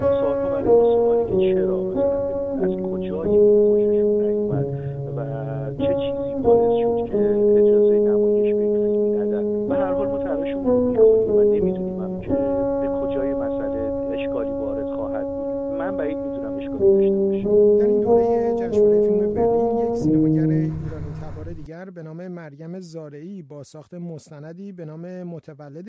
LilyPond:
\new Staff \with { instrumentName = "tuba" } { \time 4/4 \tempo 4 = 93 cis'4 ais4 fis4 cis'4 | fis4 gis2 cis4~ | cis4 cis'4 ais4 gis4~ | gis2. cis'4~ |
cis'8 b8 a8 gis8 fis4 cis'4~ | cis'1~ | cis'2 g4 gis4 | ais4 gis4 ais4 dis4 | }